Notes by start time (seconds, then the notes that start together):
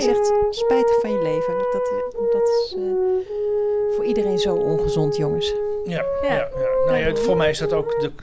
0.00 G#4
0.57 A#4
1.05 B4
2.14 A#4
2.71 F#4
3.26 G#4
5.96 C#5
6.51 C5
7.02 A#4
7.58 G#4
7.82 A#4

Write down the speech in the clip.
is echt spijtig van je leven. Dat, dat is uh, voor iedereen zo ongezond, jongens. Ja, ja. ja, ja. Nou ja, voor mij is dat ook de,